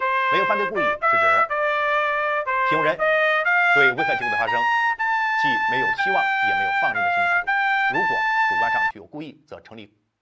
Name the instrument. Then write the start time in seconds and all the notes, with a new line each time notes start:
trumpet
0.00 C5
0.74 D5
1.01 E5
1.49 D5
2.46 C5
2.98 D#5
3.44 F5
3.97 G5
4.20 G#5
4.46 A#5
4.98 A5
5.97 G5
6.94 F5
7.46 G5
7.93 A5